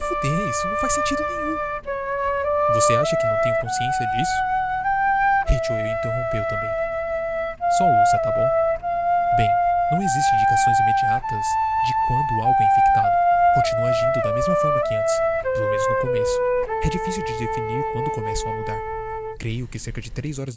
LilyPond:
\new Staff \with { instrumentName = "flute" } { \time 4/4 \tempo 4 = 99 d''2. cis''4 | d''4 e''4 fis''2 | g''4 e''2.~ | e''8 f''4 e''4 f''4.~ |
f''8 g''2 a''4.~ | a''8 g''4 f''4 e''4 d''8~ | d''8 e''4 c''4 b'4 a'8~ | a'1 | }